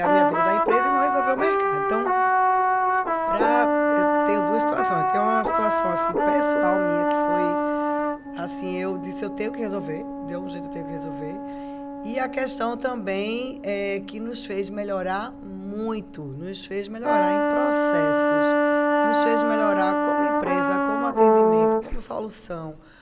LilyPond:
\new Staff \with { instrumentName = "trombone" } { \time 4/4 \tempo 4 = 88 d'8 e'8 fis'4 g'4 fis'4~ | fis'8 e'8 d'2 fis'4 | e'4 d'2. | cis'1~ |
cis'1~ | cis'1~ | cis'4 d'2.~ | d'2 cis'4 a4 | }